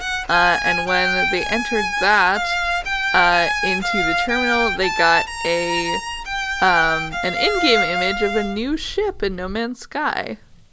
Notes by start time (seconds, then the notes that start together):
0.00 F#5
0.29 G#5
0.86 G5
1.35 G#5
2.34 F5
2.84 G5
3.31 G#5
3.81 F5
4.28 G5
4.81 A5
5.26 A#5
6.25 G5
7.12 F5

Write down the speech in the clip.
Uh, and when they entered that uh, into the terminal, they got a um, an in-game image of a new ship in No Man's Sky.